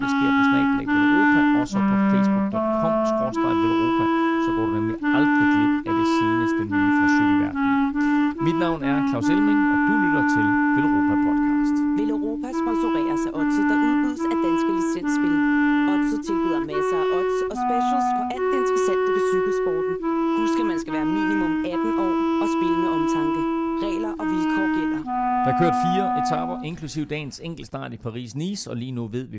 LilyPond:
\new Staff \with { instrumentName = "clarinet" } { \time 4/4 \tempo 4 = 72 cis'4 d'4 g4 a4 | e'2 d'4 e'4 | d'4 cis'8 d'8 e'8 cis'8 d'4~ | d'2. e'4 |
d'4 e'4 d'4. e'8 | fis'4 b4 fis'2 | e'4 dis'4 e'2~ | e'4 dis'4 b2 | }